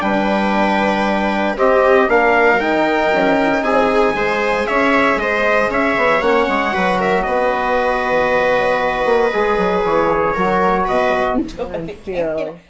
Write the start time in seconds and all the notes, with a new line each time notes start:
0.00 G3 D4 B4 G5
1.55 C4 G4 D#5
2.07 A#3 D4 A#4 F5
2.60 D#4 G5
3.12 C#4
3.62 C4 G#4 G#5
4.14 G#3 G#4 C5
4.66 C#4 C#5 E5
5.16 G#3 C5 D#5
5.69 C#4 C#5 E5
5.97 B3
6.21 A#3 C#4 F#5
6.48 G#3
6.71 F#3 F#4 B4
6.98 A#4 E5
7.23 B3 B4 D#5
9.04 A#3
9.32 G#3 G#4
9.57 F#3
9.84 E3 C#5
10.33 F#3 F#4 A#4
10.84 B2 B4 D#5